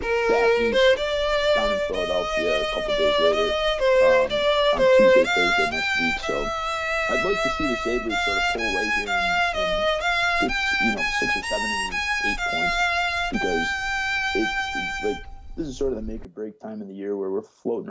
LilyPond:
\new Staff \with { instrumentName = "violin" } { \time 4/4 \tempo 4 = 126 ais'4. c''8 d''2 | dis''2 d''4 dis''4 | c''4 d''4 c''4 f''4 | g''4 e''2.~ |
e''4 f''4 gis''4 f''4 | dis''4 f''4 g''4 gis''4 | ais''4 gis''4 f''2 | g''1 | }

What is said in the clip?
back east down in Philadelphia a couple days later um, on Tuesday, Thursday next week. So I'd like to see the Sabres sort of pull away here and and get you know six or seven of these eight points because it, it like this is sort of the make or break time of the year where we're floating